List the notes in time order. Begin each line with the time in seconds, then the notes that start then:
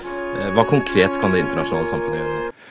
0.00 C#3 F4 C#5 G#5
0.46 F#4
0.84 C#4 F4
1.69 A#3
2.11 C5